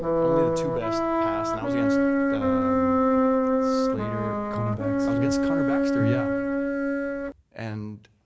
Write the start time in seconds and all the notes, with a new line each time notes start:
0.00 E3
0.80 E4
1.60 C#4
2.39 C4
3.97 G#3
4.78 C#4